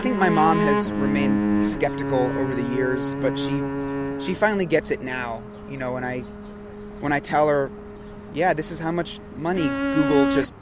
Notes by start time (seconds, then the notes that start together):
0.00 G#3
0.85 G#2
1.72 C#3
4.33 G#3
9.56 C#4